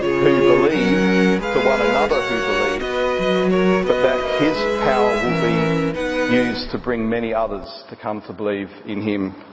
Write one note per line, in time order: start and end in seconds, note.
0.00 0.70 C#3
0.00 0.70 F4
0.00 0.71 G#4
0.00 0.69 C#5
0.69 1.39 F#3
0.69 1.39 C#4
0.69 1.39 A#4
0.69 1.39 F#5
1.39 2.09 G#3
1.39 2.09 G#4
1.39 2.09 B4
1.39 2.09 F5
2.09 2.80 A#3
2.09 4.55 F#4
2.09 2.79 C#5
2.09 2.79 F#5
2.79 3.16 B3
2.79 3.50 B4
2.79 3.49 D#5
3.18 3.82 F#3
3.49 3.83 A#4
3.49 3.84 C#5
3.82 4.17 B3
3.82 5.22 B4
3.82 4.54 D#5
4.21 4.54 A#3
4.54 5.24 G#3
4.54 5.25 G#4
4.54 5.94 E5
5.25 5.94 E3
5.25 5.92 C#4
5.25 5.93 A#4
5.92 6.64 B3
5.92 6.62 D#4
5.92 6.63 B4
5.92 6.64 F#5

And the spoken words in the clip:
who believe to one another who believe, but that His power will be used to bring many others to come to believe in Him